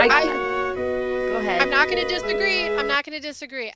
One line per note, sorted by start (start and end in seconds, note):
0.00 0.73 A#3
0.00 2.22 F#4
0.00 0.74 C#5
0.00 0.75 F#5
0.74 1.86 B3
0.74 2.94 B4
0.74 2.22 D#5
1.89 2.22 A#3
2.22 2.95 G#3
2.22 2.95 G#4
2.22 2.95 E5